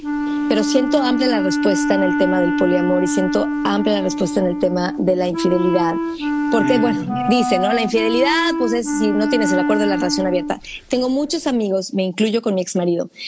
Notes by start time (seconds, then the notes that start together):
0.00 D4
5.31 E4
6.17 D4
7.03 B3
7.92 E4
8.81 D4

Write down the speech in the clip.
Pero siento amplia la respuesta en el tema del poliamor y siento amplia la respuesta en el tema de la infidelidad. Porque, bueno, dice, ¿no? La infidelidad, pues es si no tienes el acuerdo de la relación abierta. Tengo muchos amigos, me incluyo con mi ex marido,